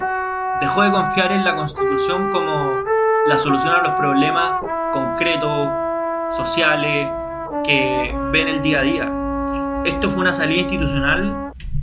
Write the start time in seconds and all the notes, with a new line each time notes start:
0.00 F#4
1.76 G4
2.85 A4
3.47 F#4
4.64 E4
7.50 D4
8.09 C#4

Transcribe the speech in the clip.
dejó de confiar en la constitución como la solución a los problemas concretos, sociales, que ven el día a día. Esto fue una salida institucional